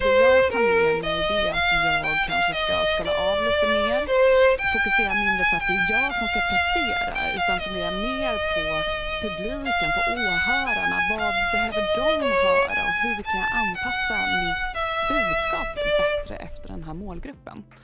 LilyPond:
\new Staff \with { instrumentName = "violin" } { \time 4/4 \tempo 4 = 118 c''4 ais'4 dis''4 f''4 | g''8 f''8 dis''4 d''2 | c''4 g''4 gis''4 g''4 | f''2 g''8 f''8 dis''4~ |
dis''2. f''4 | fis''4 gis''4 f''4 dis''4 | cis''4 gis''4 a''4 fis''4~ | fis''4 e''2 d''4 | }